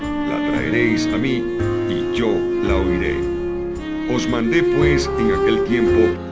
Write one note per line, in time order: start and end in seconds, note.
0.00 0.62 D4
0.62 1.25 D#4
1.26 3.79 F4
3.79 4.42 D#4
4.43 5.03 F4
5.03 5.66 G4
5.68 6.16 F4